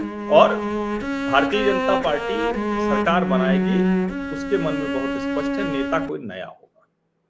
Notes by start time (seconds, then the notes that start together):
0.00 G#3
1.00 C#4
1.52 C4
2.04 A#3
2.54 G#3
3.07 F#3
4.09 C#4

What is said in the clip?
और भारतीय जनता पार्टी सरकार बनाएगी, उसके मन में बहुत स्पष्ट है, नेता कोई नया होगा।